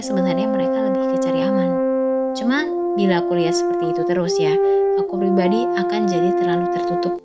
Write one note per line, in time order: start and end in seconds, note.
0.00 2.54 C4
2.56 4.23 F4
4.23 5.07 G4
5.07 7.19 F4